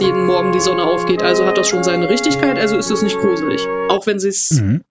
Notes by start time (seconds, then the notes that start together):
0.00 C#3 F4 G#4 C#5
0.58 F3
1.14 G#3 C4 D#5
1.70 C#4 F5
2.29 C#3
2.84 F#3 A4 C#5
3.44 A#4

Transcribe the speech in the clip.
jeden Morgen die Sonne aufgeht, also hat das schon seine Richtigkeit, also ist es nicht gruselig. Auch wenn sie es mhm.